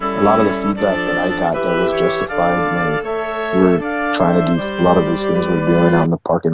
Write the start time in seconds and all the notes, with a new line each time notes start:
0.00 G3 C#4 E4 A4
0.74 F3 D4 A4 D5
1.51 E3 G4 B4 E5
1.91 C#5
2.27 D3 A4 D5 F5
3.01 A3 C#5 E5
3.77 D4 D5 F5
4.18 C5 E5
4.56 G3 G4 D5
5.33 B4
5.68 F4